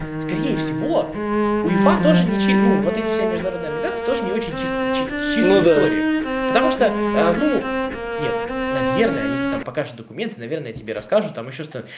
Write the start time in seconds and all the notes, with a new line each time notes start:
0.00 D#3
1.14 G#3
1.68 G3
1.99 F3
2.28 G3
2.83 A3
3.41 A#3
4.51 C4
5.09 D4
5.66 D#4
6.23 C4
6.77 G#3
7.35 C#4
7.61 C4
7.93 A#3
8.48 C4
9.04 C#4